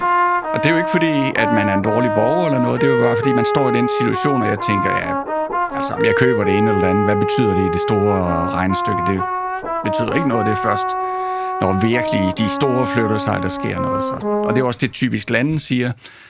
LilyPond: \new Staff \with { instrumentName = "trombone" } { \time 4/4 \tempo 4 = 131 f'4 dis'2 d'4 | dis'2 ais'4 gis'4~ | gis'4 fis'4 f'4 cis'8 dis'8 | f'8 cis'8 ais'4 gis'2~ |
gis'2 cis'4 f'4 | fis'4 e'8 dis'8 cis'8 fis'4.~ | fis'2 dis'4 cis'4~ | cis'2 c'4 gis4 | }